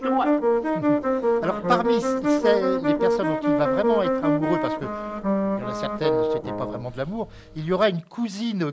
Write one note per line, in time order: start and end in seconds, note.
0.00 0.20 C4
0.23 0.40 D4
0.40 0.60 A#3
0.63 0.81 D#4
0.81 1.01 D4
1.02 1.21 C4
1.21 1.41 A#3
1.41 1.61 G#3
1.62 1.82 F3
1.82 2.01 A#3
2.01 2.21 C4
2.22 2.41 D4
2.41 2.60 A#3
2.60 2.80 C4
2.82 2.98 D4
2.98 3.18 A#3
3.21 3.41 D#4
3.42 3.62 D4
3.63 3.81 C4
3.81 4.01 A#3
4.02 4.21 C4
4.21 4.40 D4
4.40 4.80 D#4
4.81 5.21 G#3
5.22 5.60 G3
5.60 5.99 G#3
5.99 6.39 D#3
6.43 6.83 G#2